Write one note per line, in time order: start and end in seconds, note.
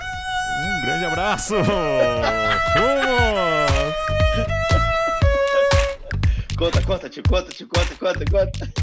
0.00 1.48 F#5
1.51 2.23 D#5
2.23 2.95 E5
2.95 3.32 F#5
3.35 3.72 E5
3.73 4.47 D#5
4.48 5.22 E5
5.22 5.96 C#5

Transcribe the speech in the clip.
Um grande abraço! Fomos! Conta, conta, te conta, te conta, conta, conta.